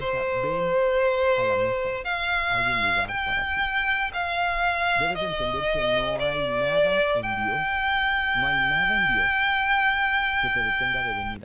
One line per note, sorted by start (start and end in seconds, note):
0.00 2.04 C5
2.04 3.07 F5
3.08 4.11 G5
4.13 5.14 F5
5.14 6.18 D#5
6.19 7.22 D5
7.22 11.36 G5